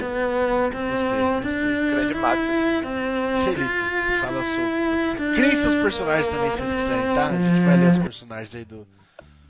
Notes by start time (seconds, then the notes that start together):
0.00 B3
0.72 C4
1.42 D4
2.12 E4
2.83 C4
3.56 F4
4.27 E4
5.17 D4
5.89 A#3
6.58 C4
7.30 F3